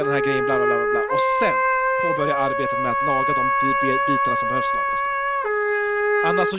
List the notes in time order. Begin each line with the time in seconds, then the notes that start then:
0.00 G#4
1.09 C5
2.18 C#5
5.44 G#4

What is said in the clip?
jag den här grejen, bla bla bla bla, och sen påbörja arbetet med att laga de bi- bitarna som behövs lagas då. Annars så